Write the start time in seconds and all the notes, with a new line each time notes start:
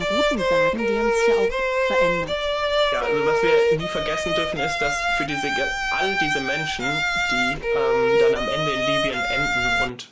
0.00 D5
0.37 C5
0.78 A#4
1.50 C5
2.27 D5
3.01 A#4
3.79 D#5
4.56 F5
5.28 G5
6.79 F5
7.62 A#4
8.35 D#5
9.12 F5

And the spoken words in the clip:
Routen sagen? Die haben sich ja auch verändert. Ja, also was wir nie vergessen dürfen, ist, dass für diese all diese Menschen, die ähm, dann am Ende in Libyen enden und